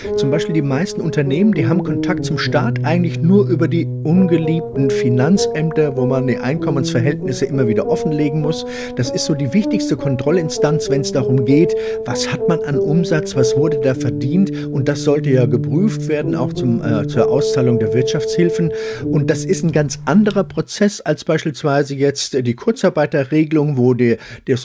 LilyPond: \new Staff \with { instrumentName = "tuba" } { \time 4/4 \tempo 4 = 98 gis2 fis8 e8 dis8 cis8 | b,2~ b,8. b8 ais8 gis16~ | gis8. ais4 b4 e4 fis16~ | fis16 gis8 ais4 b4 cis'4 d'16~ |
d'16 cis'8 b8 a8 g8 gis8 a4 b16~ | b16 a8 g4 a4 d4~ d16~ | d2~ d8 e8 f8 d8 | a2. d4 | }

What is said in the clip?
Zum Beispiel die meisten Unternehmen, die haben Kontakt zum Staat eigentlich nur über die ungeliebten Finanzämter, wo man die Einkommensverhältnisse immer wieder offenlegen muss. Das ist so die wichtigste Kontrollinstanz, wenn es darum geht, was hat man an Umsatz, was wurde da verdient. Und das sollte ja geprüft werden, auch zum, äh, zur Auszahlung der Wirtschaftshilfen. Und das ist ein ganz anderer Prozess als beispielsweise jetzt die Kurzarbeiterregelung, wo die das